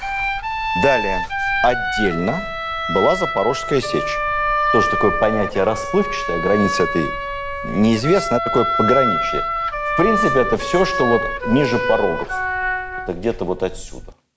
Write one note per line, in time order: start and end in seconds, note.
0.00 0.42 G5
0.42 1.27 A5
1.29 1.69 G5
1.69 2.10 F#5
2.10 3.79 E5
3.81 5.50 D5
5.53 8.02 C#5
8.02 9.71 E5
9.71 10.56 D5
10.57 11.40 C#5
11.40 12.25 B4
12.28 13.13 F#4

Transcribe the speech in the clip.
Далее, отдельно была Запорожская сечь. Тоже такое понятие расплывчатое, граница этой неизвестная, такое пограничье. В принципе, это все, что вот ниже порогов. Это где-то вот отсюда